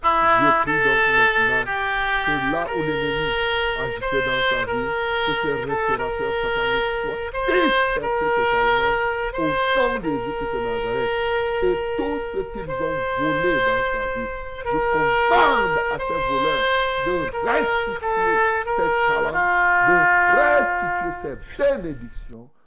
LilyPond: \new Staff \with { instrumentName = "oboe" } { \time 4/4 \tempo 4 = 90 e'4 a'4. g'4. | ais'2 c''4 ais'4~ | ais'8 a'8 ais'2 c''4 | ais'2 c''4 ais'4~ |
ais'2. c''4~ | c''2 ais'2 | c''2 ais'4 a'4 | ais'4 f'2. | }